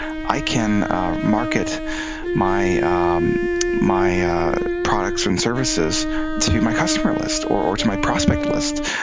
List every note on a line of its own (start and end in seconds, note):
0.00 2.22 D#4
2.23 5.53 F4
5.53 7.75 D#4
7.77 8.88 D4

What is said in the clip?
I can uh, market my um, my uh, products and services to my customer list or, or to my prospect list.